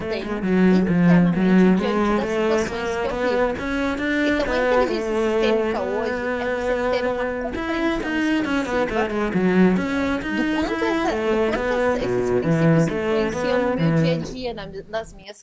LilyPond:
\new Staff \with { instrumentName = "cello" } { \time 4/4 \tempo 4 = 135 a8 gis8 fis4 f4 fis4 | gis4 a4 ais4 b4 | cis'4 d'4 b4 a4~ | a4 b2.~ |
b4 e'4 dis'4 cis'8 b8 | a8 gis8 fis4 cis'4 dis'4 | e'4 a4 b4 b,4 | e4 a4 b4 e4 | }